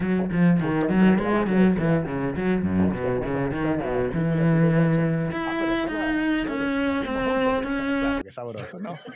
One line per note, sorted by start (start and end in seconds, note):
0.00 0.29 F#3
0.31 0.60 F3
0.60 0.89 D#3
0.89 1.18 F#3
1.18 1.47 G#3
1.47 1.76 F#3
1.78 2.06 E3
2.06 2.35 C#3
2.36 2.63 F#3
2.63 2.92 F#2
2.93 3.22 B2
3.24 3.51 C#3
3.51 3.80 D#3
3.82 4.11 B2
4.13 5.31 E3
5.31 5.87 E4
5.87 6.46 D#4
6.47 7.05 C#4
7.05 7.63 C4
7.63 8.21 C#4